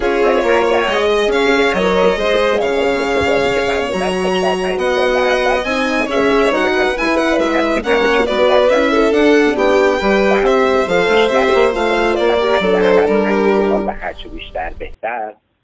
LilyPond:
<<
  \new Staff \with { instrumentName = "violin" } { \time 4/4 \tempo 4 = 138 cis''2 dis''4 f''4 | dis''2 f''2~ | f''4 ais''2 fis''4~ | fis''4 gis''4 e''4 fis''4 |
gis''8 fis''8 e''4 fis''4 d''4 | e''4 fis''4 g''2 | e''4 f''4 e''4 f''4 | d''4. c''8 ais'2 | }
  \new Staff \with { instrumentName = "violin" } { \time 4/4 gis'4 ais'8 cis''4 dis''8 cis''4~ | cis''4 c''4 cis''2~ | cis''2. dis''4~ | dis''2 cis''4. b'8~ |
b'2 cis''4 b'4~ | b'8 a'4. g'4 b'4 | c''1~ | c''8 ais'8 a'4. g'4. | }
  \new Staff \with { instrumentName = "horn" } { \time 4/4 f'2 gis'2 | ais'4 gis'2.~ | gis'4 fis'2.~ | fis'4 dis'4 gis'4 fis'4 |
e'2 cis'4 fis'4 | e'4 d'2 g'4~ | g'4 a'4 g'4 f'4~ | f'8 g'8 d'2. | }
  \new Staff \with { instrumentName = "bassoon" } { \time 4/4 cis'8 c'8 ais4 gis4 cis'4 | fis4 gis4 cis2~ | cis4 fis2 b4~ | b4 c'4 cis'4 dis'4 |
e'4 gis4 ais4 b4 | cis'4 d'4 b4 g4 | c'4 f8 a8 c'8 ais8 a4 | ais4 fis4 g2 | }
>>